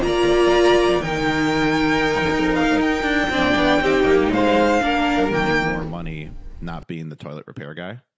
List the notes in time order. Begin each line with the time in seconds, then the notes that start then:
0.00 A#3 F4 A#5
0.06 D5
0.99 D#3 D#4 A#4 G5
2.30 D#4
2.55 F5
2.81 G5
3.02 D4
3.29 C4 D4 D5
3.55 B3
3.81 C4 D#4 G4
4.03 A#3
4.30 G#3 C5 F5
4.81 A#3 D4 A#4
5.30 D#3 A#3 G5